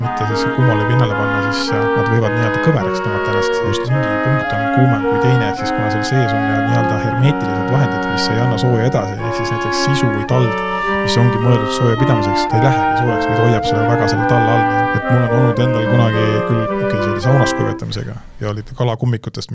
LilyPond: <<
  \new Staff \with { instrumentName = "flute" } { \time 4/4 \tempo 4 = 108 gis'2. ais'4 | b'4 cis''2 dis''4 | f''4 fis''2 f''8 fis''16 f''16 | gis''4 fis''2.~ |
fis''8 gis''2 ais''4.~ | ais''4. a''4 g''4 f''8~ | f''4. g''4. dis''8 d''8 | c''4 d''2 c''4 | }
  \new Staff \with { instrumentName = "oboe" } { \time 4/4 dis'2 f'4 g'4 | gis'4 ais'2 gis'4~ | gis'4 ais'4 gis'2~ | gis'4 ais'2.~ |
ais'8 cis''2 d''4.~ | d''8 dis''4. f''8 ais'4 c''8~ | c''8 ais'8 gis'8 g'2~ g'8 | c''2 b'4 g'4 | }
  \new Staff \with { instrumentName = "clarinet" } { \time 4/4 b8 cis'8 dis'4 cis'2 | dis'4 fis'4. f'8 dis'4 | cis'2 dis'4 cis'4~ | cis'1~ |
cis'8 f'2 a'4 g'8~ | g'4. f'4 dis'4.~ | dis'8 d'2~ d'8 c'8 d'8 | dis'4 gis'4 g'8 f'8 e'4 | }
  \new Staff \with { instrumentName = "bassoon" } { \time 4/4 gis8 ais8 b2 ais4 | gis4 fis8 gis8 ais4 c'4 | cis'4 ais4 c'4 cis'4 | f4 fis2.~ |
fis8 cis4 cis'4 fis4 g8~ | g8 c'4 d'4 dis'4 a8~ | a8 ais4 b4. c'8 ais8 | gis8 g8 f4 g4 c4 | }
>>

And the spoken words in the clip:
mitte siis kuumale pinnale panna, siis äh, nad võivad nii-öelda kõveraks tõmmata ennast, et mingi punkt on kuumem kui teine, ehk siis kuna seal sees on nii-öelda hermeetilised vahendid, mis ei anna sooja edasi, ehk siis näiteks sisu või tald, mis ongi mõeldud sooja pidamiseks, ta ei lähegi soojaks, vaid hoiab seda väga selle talla all, nii et mul on olnud endal kunagi küll, okei okay,, see oli saunas kuivatamisega ja olid kalakummikutest,